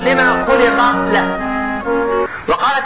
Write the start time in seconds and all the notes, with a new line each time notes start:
0.00 F3 C4 A4 F5
0.24 D#5
0.44 A#3 C#4 F4 C#5
0.66 G#3
0.91 F#3 A#4 D#5
1.36 G#3 C4 G#4
1.80 A#3 C#4 F4 C#5
2.06 C#4 F#4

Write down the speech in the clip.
لما خلق له. وقال